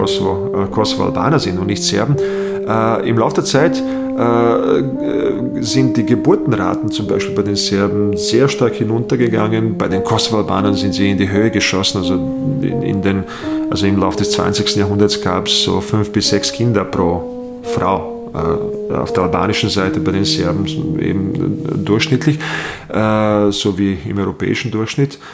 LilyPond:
\new Staff \with { instrumentName = "tuba" } { \time 4/4 \tempo 4 = 85 g4 c'4 f4 g4~ | g4 c'2 d'4 | dis'2 g4 gis4~ | gis4 f4 ais4 c'4 |
cis'4 c'4 ais4 dis'4 | gis2. cis'4 | b4 ais4 gis4 ais4 | dis1 | }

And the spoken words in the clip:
Kosovo, äh, Kosovo Albaner sind und nicht Serben, äh, im Laufe der Zeit äh, sind die Geburtenraten zum Beispiel bei den Serben sehr stark hinuntergegangen. Bei den Kosovo-Albanern sind sie in die Höhe geschossen. Also, in den, also im Laufe des 20. Jahrhunderts gab es so fünf bis sechs Kinder pro Frau. Äh, auf der albanischen Seite bei den Serben eben durchschnittlich, äh, so wie im europäischen Durchschnitt.